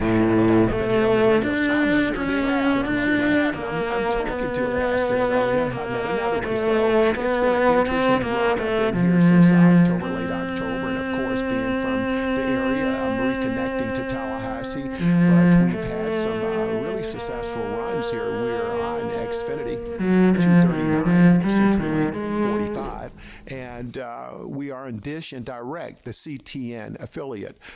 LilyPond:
\new Staff \with { instrumentName = "cello" } { \time 4/4 \tempo 4 = 84 a,4 a4 d'4 cis'4 | d'4 ais4 b2 | ais4 a4 b4 c'8 ais8 | a8 f4. c'2~ |
c'1~ | c'4 f4 a2 | ais1 | fis8 f8 dis8 f8 g8 dis8 gis4 | }